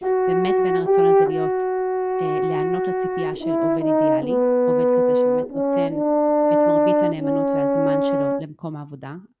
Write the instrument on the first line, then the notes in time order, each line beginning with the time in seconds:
horn
0.01 F#4
0.85 G4
1.26 F#4
3.40 E4
3.79 D#4
4.21 B3
5.48 C#4
5.89 D4
7.15 C#4